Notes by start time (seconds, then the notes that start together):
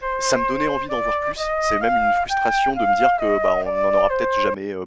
0.01 C5
0.88 D5
1.36 D#5
1.80 F5
2.28 G5
2.75 F5
3.18 D#5
3.65 D5
4.09 C5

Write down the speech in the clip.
Ça me donnait envie d'en voir plus. C'est même une frustration de me dire que bah on n'en aura peut-être jamais euh,